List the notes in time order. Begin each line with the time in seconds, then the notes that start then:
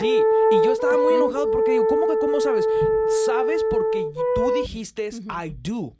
0.00 A4
0.79 B4
1.34 A4
4.15 B4